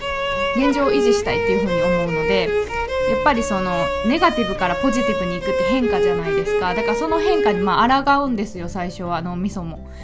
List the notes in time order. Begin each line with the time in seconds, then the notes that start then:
0.00 C#5
0.61 B4
0.71 A#4
0.84 G#4
1.25 A#4
1.66 C5
2.06 A#4
2.45 G#4
2.68 A#4
2.87 C5
3.34 C#5
4.16 D#5
4.58 C#5
5.41 C5
5.81 G#4
6.24 G4
6.45 G#4
6.67 A#4
7.06 G#4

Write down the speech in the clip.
現状を維持したいっていうふうに思うのでやっぱりそのネガティブからポジティブにいくって変化じゃないですか。だからその変化にまあ抗うんですよ最初は脳みそも。